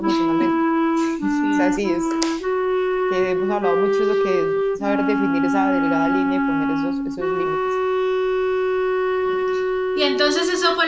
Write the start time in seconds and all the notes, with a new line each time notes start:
0.00 E4
1.18 D4
1.80 E4
2.40 F#4
3.58 G4
4.78 C#4
7.17 F#4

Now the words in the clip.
emocionalmente? Sí. O sea, sí, es que hemos hablado mucho de eso, que saber definir esa delgada línea y poner esos, esos límites. Y entonces eso fue